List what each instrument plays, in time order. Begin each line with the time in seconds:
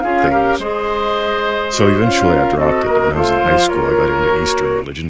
0.00 bassoon C#4, clarinet F4, oboe G#4, flute F5
0.30 clarinet G4, oboe A#4
0.58 bassoon G#3, clarinet G#4, oboe C5, flute D#5
1.73 clarinet F#4
2.00 bassoon C#4, clarinet F4, flute F5
2.27 oboe A#4
2.55 bassoon C4, clarinet F#4, oboe A4, flute D#5
2.85 bassoon A#3, oboe A#4
3.12 bassoon A3, clarinet F4, oboe C5, flute F5
3.42 bassoon F3
3.68 bassoon A#3, oboe A#4, flute C#5
4.27 clarinet F#4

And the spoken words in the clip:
things. So eventually I dropped it. When I was in high school, I got into Eastern religion.